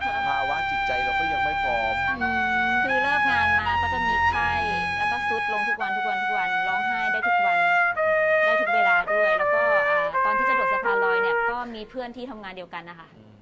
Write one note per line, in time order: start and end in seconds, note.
0.00 2.17 G5
2.19 2.88 F#5
2.88 3.60 G#5
3.65 4.32 A#5
4.32 5.77 G#5
5.79 7.22 F#5
7.22 7.94 F5
7.95 8.66 D#5
8.66 9.02 F5
9.06 9.38 D#5
9.38 10.11 D5
10.13 10.84 C5
10.84 11.56 A#4